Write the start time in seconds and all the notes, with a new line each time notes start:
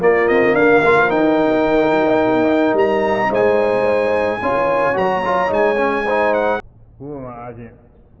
0.00 A#3 F4 D5
0.28 C4 D#5
0.54 D4 A#4 F5
0.84 A#3 F4
1.09 D#4 G5
2.73 G3 A#5
3.28 G#3 C5 G#5
4.42 C#4 F4 C#5
4.93 F#3 F#4 A#5
5.24 F4
5.47 G#3 D#4 G#5
5.77 C#4
6.04 D#4 C5
6.33 F#5